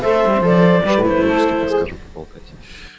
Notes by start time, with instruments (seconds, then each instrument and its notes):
0.00 cello A3, viola A4, saxophone C5, clarinet E5
0.25 cello G3
0.33 viola C4
0.40 cello F3, viola A4, clarinet D5
0.84 cello G3, viola G4, saxophone B4
1.03 cello A3, viola E4, clarinet C5
1.25 saxophone A4
1.67 saxophone G#4